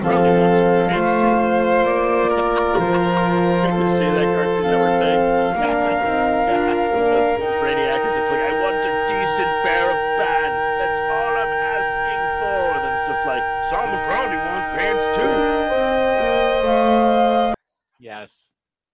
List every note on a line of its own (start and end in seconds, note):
0.00 0.93 F3
0.00 0.91 C4
0.00 0.91 A4
0.00 1.85 F5
0.91 1.82 A3
0.91 4.60 F4
0.91 2.29 C5
1.82 2.75 A#3
1.82 2.77 D5
2.29 3.68 A#4
2.78 5.54 F3
2.78 4.62 C5
3.70 5.55 A4
4.62 5.55 C4
4.62 7.39 F5
5.54 6.00 A#3
5.54 6.03 D4
5.54 14.79 A#4
6.03 6.46 C4
6.03 6.46 D#4
6.46 6.92 D4
6.46 6.92 F4
6.95 7.39 A#3
6.95 7.40 D4
7.39 9.22 D#4
7.39 14.78 D#4
7.39 16.62 G5
9.22 13.83 D#3
13.83 15.22 D#4
14.78 15.68 A#4
14.78 17.54 D#5
15.27 15.71 D4
15.68 16.17 C4
15.68 17.53 C5
16.18 16.62 A#3
16.62 17.54 A3
16.62 17.54 F5